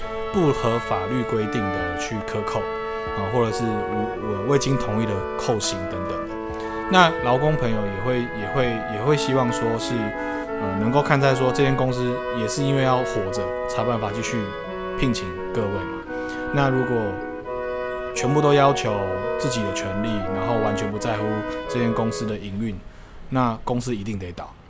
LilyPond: <<
  \new Staff \with { instrumentName = "flute" } { \time 4/4 \tempo 4 = 86 e''2 fis''4 e''4~ | e''4 fis''4 d''2 | e''8 d''8 cis''4 b'2 | e''1 |
fis''4 dis''4 e''4 dis''4 | cis''2. b'4~ | b'4 dis''4 fis''4 dis''4 | e''2 dis''4 cis''4 | }
  \new Staff \with { instrumentName = "oboe" } { \time 4/4 cis''2 d''4 cis''4~ | cis''2 b'2~ | b'4. a'4. gis'4~ | gis'4 a'4 gis'4 a'8 b'8 |
cis''4 b'4 cis''4 b'4~ | b'2 ais'4 fis'4~ | fis'4 b'4 cis''4 b'4~ | b'4 cis''4 b'2 | }
  \new Staff \with { instrumentName = "clarinet" } { \time 4/4 a'1~ | a'4 fis'2. | e'1 | b4 cis'8 d'8 e'8 d'8 cis'4~ |
cis'4 fis'2. | gis'4 fis'4. e'8 dis'4~ | dis'4 fis'2. | e'8 dis'8 cis'4 dis'4 gis'4 | }
  \new Staff \with { instrumentName = "bassoon" } { \time 4/4 a2 d'4 a4~ | a4 ais4 b4 a4 | gis4 a4 e2~ | e4 a8 b8 cis'8 b8 a4 |
ais4 b4 ais4 b4 | e4 fis4 fis,4 b,4~ | b,4 b4 ais4 b8 ais8 | gis4 ais4 b4 e4 | }
>>